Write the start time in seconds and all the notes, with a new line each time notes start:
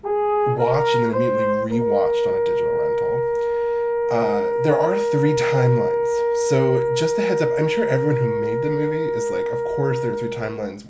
0.03 G#4
0.58 A#4
1.12 C5
1.70 A#4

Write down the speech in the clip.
watched and then immediately rewatched on a digital rental. Uh, there are three timelines. So just a heads up, I'm sure everyone who made the movie is like, of course there are three timelines.